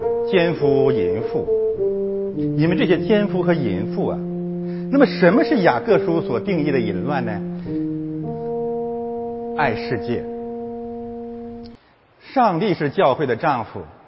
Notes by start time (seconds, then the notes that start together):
0.00 A#3
0.59 A3
1.19 A#3
1.45 A3
1.76 G3
2.33 D3
2.64 D#3
2.95 F3
5.29 A#3
5.88 G3
6.47 F3
7.65 D#3
8.22 A#3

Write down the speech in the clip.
奸夫淫妇。你们这些奸夫和淫妇啊，那么什么是雅各书所定义的淫乱呢？爱世界。上帝是教会的丈夫。